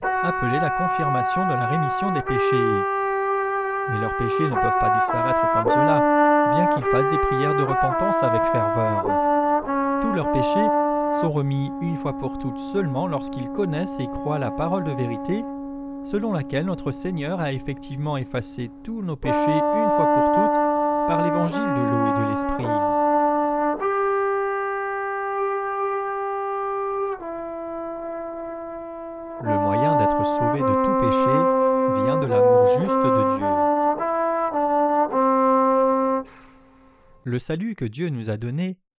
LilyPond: \new Staff \with { instrumentName = "trombone" } { \time 4/4 \tempo 4 = 53 fis'2 g'2 | fis'8 e'8 d'4 g'8. fis'16 e'4 | d'8 cis'8 d'4 cis'2~ | cis'1~ |
cis'4 d'2 cis'4 | d'4 g'2. | e'2 d'4 c'4~ | c'8 b8 c'8 d'8 e'8 d'8 c'4 | }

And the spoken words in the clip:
appelé la confirmation de la rémission des péchés. Mais leurs péchés ne peuvent pas disparaître comme cela, bien qu'ils fassent des prières de repentance avec ferveur. Tous leurs péchés sont remis une fois pour toutes seulement lorsqu'ils connaissent et croient la parole de vérité, selon laquelle notre Seigneur a effectivement effacé tous nos péchés une fois pour toutes par l'évangile de l'eau et de l'esprit. Le moyen d'être sauvé de tout péché vient de l'amour juste de Dieu. Le salut que Dieu nous a donné